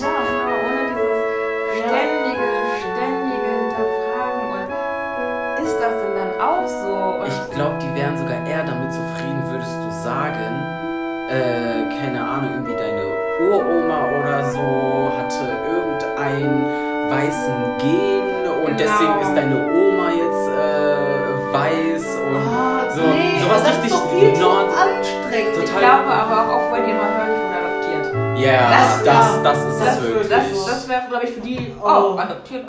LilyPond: <<
  \new Staff \with { instrumentName = "trumpet" } { \time 4/4 \tempo 4 = 64 cis''8 dis''8 e''4 fis''8 gis''8 a''4~ | a''4 gis''4 fis''2 | gis''2. g''4~ | g''4. e''4 d''4 g''8~ |
g''4. fis''4 g''4.~ | g''8 fis''8 e''8 d''2 e''8 | fis''8 g''4 fis''4 e''4. | d''8 e''8 fis''4 e''4 d''4 | }
  \new Staff \with { instrumentName = "horn" } { \time 4/4 gis'4 cis''4 b'4 a'8 b'8 | cis''2. b'4~ | b'1~ | b'4. ais'4 b'4.~ |
b'8 a'2 b'4. | a'4. b'2 a'8~ | a'8 g'8 a'16 ais'16 b'4. a'4~ | a'8 b'8 a'8 g'4 fis'4. | }
  \new Staff \with { instrumentName = "trombone" } { \time 4/4 e'2 dis'8 f'8 fis'4~ | fis'4 e'2 dis'4 | e'1~ | e'2~ e'8 fis'4 d'8~ |
d'8 e'4 d'2 e'8~ | e'8 d'2. cis'8 | dis'8 e'4 d'4. cis'4 | d'2 cis'4 a4 | }
  \new Staff \with { instrumentName = "tuba" } { \time 4/4 cis'8 b8 a4. gis8 fis8 gis8 | a8 b8 cis'8 b8 a4 b4 | e2.~ e8 e'8~ | e'8 d'4 cis'4 b4.~ |
b8 cis'4 d'4 b4 cis'8~ | cis'8 d'4 g2~ g8 | fis8 e4 b8 a8 g8 a8 g8 | fis8 g8 a4 a,4 d4 | }
>>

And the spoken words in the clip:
Ja, genau. Ohne dieses ständige, ständige Hinterfragen und ist das denn dann auch so? Und ich glaube, die wären sogar eher damit zufrieden, würdest du sagen, äh, keine Ahnung, irgendwie deine Uroma oder so hatte irgendeinen weißen Gen und genau. deswegen ist deine Oma jetzt äh, weiß und oh, so nee, sowas das richtig ist doch viel Nord anstrengend. Total ich glaube aber auch, auch wollen die immer hören, ich wurde adoptiert. Yeah, das, das, ja, das ist das, es wirklich. Das, das wäre, glaube ich, für die oh, oh adoptiert.